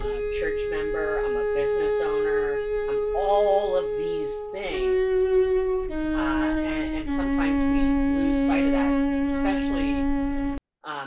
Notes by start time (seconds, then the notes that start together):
0.00 G#4
4.71 F#4
5.88 D#4
7.05 C#4